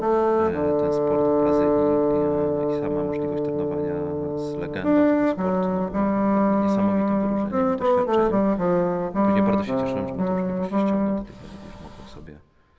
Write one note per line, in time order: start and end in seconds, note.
0.00 0.52 A3
0.52 4.80 D3
4.83 5.36 D4
5.36 5.90 F#3
5.93 7.50 G3
7.50 7.77 C4
7.79 8.06 B3
8.06 8.30 A3
8.30 8.57 G3
8.57 9.11 F3
9.14 9.65 G3
9.65 10.17 C3
10.17 10.70 F#3
10.70 11.23 G3